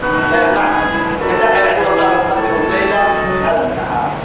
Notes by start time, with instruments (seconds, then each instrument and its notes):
0.00 bassoon B3, clarinet D#4, oboe F#4, flute B4
0.30 bassoon A#3
0.58 bassoon G#3, oboe G#4
0.88 clarinet E4
1.17 bassoon D#3, clarinet F#4, oboe A4
1.75 bassoon E3, clarinet E4, oboe G#4
2.35 bassoon A3, oboe A4, flute C#5
2.93 bassoon G#3, clarinet F#4, flute D#5
3.23 bassoon F#3